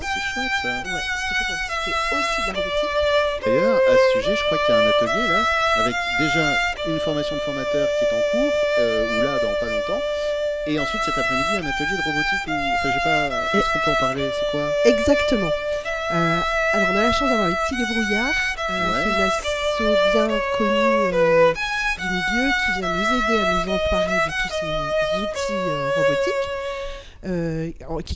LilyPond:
\new Staff \with { instrumentName = "violin" } { \time 4/4 \tempo 4 = 71 g''4 fis''4 e''4 d''4 | c''4 d''4 e''4 f''4 | d''1~ | d''8. e''4 g''4 f''4 e''16~ |
e''8. d''2 e''4~ e''16~ | e''4 fis''4 e''4 d''4 | cis''4 b'8 gis''8 fis''4 e''4 | dis''8 e''16 fis''16 dis''4 cis''2 | }